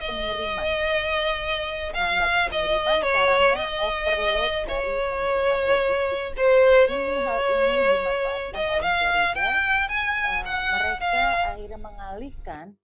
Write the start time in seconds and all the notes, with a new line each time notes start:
0.00 D#5
1.94 F5
2.51 D#5
3.02 C#5
3.55 D#5
4.68 C#5
6.37 C5
6.87 C#5
8.54 D#5
8.82 F5
9.35 G5
9.88 G#5
10.45 F#5
11.00 F5